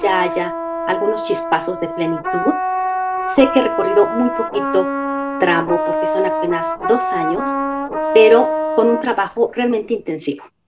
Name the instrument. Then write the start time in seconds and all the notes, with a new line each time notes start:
trombone
0.00 E4
2.24 F#4
3.39 E4
4.53 C#4
5.69 D#4
6.49 E4
6.83 F#4
7.35 C#4
7.93 D#4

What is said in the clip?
ya haya algunos chispazos de plenitud. Sé que he recorrido muy poquito tramo porque son apenas dos años, pero con un trabajo realmente intensivo,